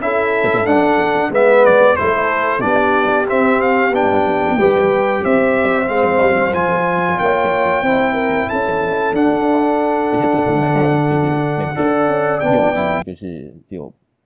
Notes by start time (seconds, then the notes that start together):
0.00 C#4 E4 A4 E5
0.65 D4 F#5
1.30 G#3 B3 B4 E5
1.65 D5
1.96 A3 E4 A4 C5
2.60 B3 D4 G4 D5
3.26 C4 E5
3.61 F5
3.89 B3 D4 G5
4.57 G3 G4 B4
5.23 C4 C5 E5
5.86 G#3 C4 F5
6.20 G3
6.52 F3 F4 G#5
7.18 A#3 C#5 G5
7.82 C4 E4 C5
8.13 A#4
8.49 C#4 A4 A5
9.13 D4 F#5
10.46 D3
11.75 D4 A4 D5
12.07 C#4
12.40 B3 D4 G5
12.74 E4